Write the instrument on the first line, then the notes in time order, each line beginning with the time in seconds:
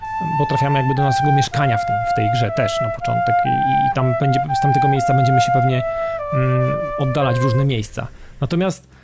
flute
0.00 A5
0.97 G5
1.51 F5
2.47 E5
3.00 F5
3.44 G5
3.96 E5
4.20 F5
4.48 G5
4.95 F5
5.70 E5
6.18 D5
7.19 C5